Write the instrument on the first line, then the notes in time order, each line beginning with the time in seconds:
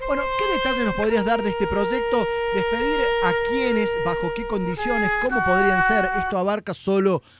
oboe
0.00 C5
1.07 A#4
4.76 G#4
5.29 F#4